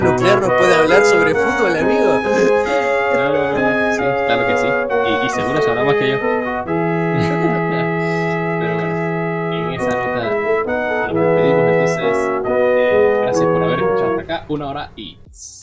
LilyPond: <<
  \new Staff \with { instrumentName = "trumpet" } { \time 4/4 \tempo 4 = 135 b'8 cis''8 dis''4 f''4 fis''4 | gis''2 f''4. fis''8 | gis''4 f''2 fis''4 | dis''2. e''4~ |
e''1~ | e''2 dis''4 e''4 | fis''4 e''2. | dis''2 cis''2 | }
  \new Staff \with { instrumentName = "horn" } { \time 4/4 fis'4 b'2 ais'4 | gis'4 c''4 cis''2 | dis''4 cis''2. | b'1~ |
b'1~ | b'1~ | b'8 a'8 gis'2 fis'4~ | fis'4 gis'2 fis'8 e'8 | }
  \new Staff \with { instrumentName = "trombone" } { \time 4/4 dis'8 e'8 fis'4 gis'4 cis'4 | dis'4 gis'2.~ | gis'2. fis'4~ | fis'4 gis'4 a'8 fis'8 gis'4~ |
gis'1~ | gis'2 fis'4 e'4 | dis'4 b2 cis'4 | b2. ais4 | }
  \new Staff \with { instrumentName = "tuba" } { \time 4/4 b,4 b8 ais8 gis4 ais4 | c'4 gis4 cis'2 | c'4 cis'4 b4 ais4 | b8 a8 gis4 b4 e4~ |
e1~ | e2 b4 gis8 a8 | b4 e2 ais4 | b4 gis4 e4 fis4 | }
>>